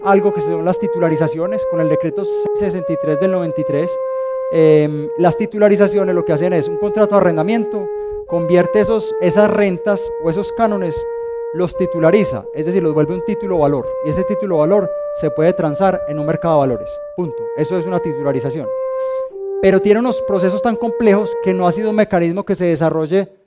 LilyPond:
\new Staff \with { instrumentName = "horn" } { \time 4/4 \tempo 4 = 87 gis'4 ais'4 c''4 gis'4 | cis''4 c''2 ais'4 | gis'1 | c''4 a'4 ais'2~ |
ais'4 c''4 ais'2 | c''4 d''2.~ | d''4 ais'2 c''4 | g'4 c''4 ais'2 | }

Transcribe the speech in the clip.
algo que son las titularizaciones con el decreto 63 del 93. Em, las titularizaciones lo que hacen es un contrato de arrendamiento, convierte esos, esas rentas o esos cánones, los titulariza, es decir, los vuelve un título valor. Y ese título valor se puede transar en un mercado de valores. Punto. Eso es una titularización pero tiene unos procesos tan complejos que no ha sido un mecanismo que se desarrolle